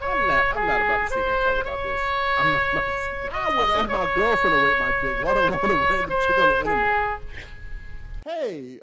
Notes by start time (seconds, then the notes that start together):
0.00 C#5
0.55 G#4
1.10 C5
1.64 C#5
3.32 D#5
3.88 C#5
5.26 C5
5.51 C#5
6.09 C5
6.64 G#4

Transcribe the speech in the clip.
I'm not. I'm not about to sit here and talk about this. I'm not about to sit here. And I wouldn't ask my girlfriend to rate my dick, let alone a random chick on the internet. Hey,